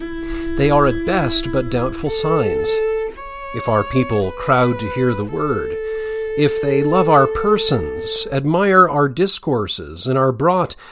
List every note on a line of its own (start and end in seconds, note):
0.00 2.06 E4
2.06 3.11 A4
3.16 4.21 C#5
4.22 5.27 B4
5.28 8.39 A4